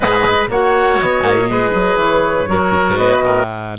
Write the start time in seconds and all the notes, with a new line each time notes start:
0.00 G#3 G#4 B4 D#5
0.49 A#3 F#4 C#5 F#5
1.00 B3 D#5
1.22 A#3
1.48 G#3 G#4 B4
1.74 F#3
1.95 E3 C#5
2.47 F#3 F#4 A#4
2.96 B3 B4 D#5
3.25 A#4